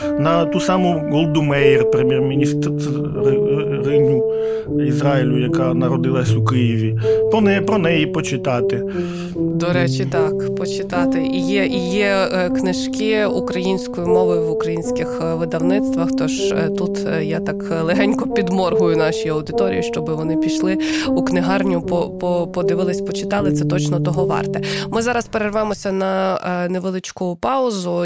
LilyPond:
\new Staff \with { instrumentName = "tuba" } { \time 4/4 \tempo 4 = 77 d'2 a4 d4 | gis4 a4 d4 e4 | a,4 a8 g8 fis4 g8 f8 | e8 c8 g4 c'4 b4 |
c'4 b4 a4 b4 | c'4 g2 c'8 ais8 | a4 ais4 dis'4 c'4 | fis4 g4 d4 g4 | }